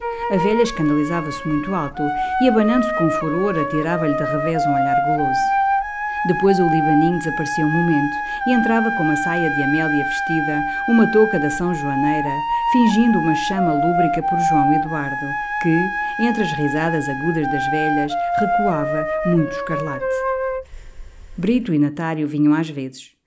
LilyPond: \new Staff \with { instrumentName = "flute" } { \time 4/4 \tempo 4 = 93 ais'4 cis''2 fis''4 | dis''4 cis''4 dis''4 f''4 | g''4 gis''4 g''4 gis''4~ | gis''4 g''2.~ |
g''2 gis''4 ais''4 | gis''4 f''4 g''4 gis''4~ | gis''2. g''4 | f''4 dis''4 cis''4 c''4 | }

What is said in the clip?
A velha escandalizava-se muito alto e, abanando-se com furor, atirava-lhe de revés um olhar goloso. Depois o libaninho desaparecia um momento e entrava com uma saia de Amélia vestida, uma touca da São Joaneira, fingindo uma chama lúbrica por João Eduardo, que, entre as risadas agudas das velhas, recuava muito escarlate. Brito e Natário vinham às vezes.